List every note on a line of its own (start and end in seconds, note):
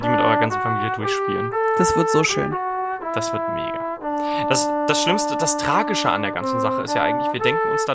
0.01 0.50 D4
0.50 1.00 F#4
1.02 1.52 G4
1.52 2.27 A4
2.28 2.51 G4
2.51 3.01 F#4
3.01 4.00 E4
4.00 6.38 D4
6.38 6.86 C4
6.86 7.36 D4
7.39 7.88 A4